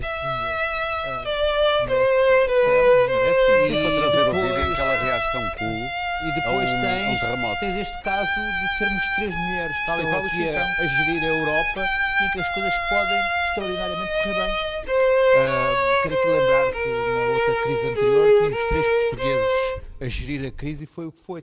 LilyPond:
\new Staff \with { instrumentName = "violin" } { \time 4/4 \tempo 4 = 97 e''2 d''4 c''4 | b'4 c''4 d''4 e''4~ | e''4 f''2.~ | f''4 g''2 gis''4~ |
gis''4 g''4 gis''4 g''4 | f''2 dis''2 | c''4 cis''4 c''4 ais'4~ | ais'4 gis'4 ais'4 c''4 | }